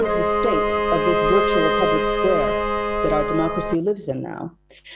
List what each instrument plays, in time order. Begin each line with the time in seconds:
0.00 bassoon G#3, clarinet G#4, oboe C5, flute D#5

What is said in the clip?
is the state of this virtual public square that our democracy lives in now.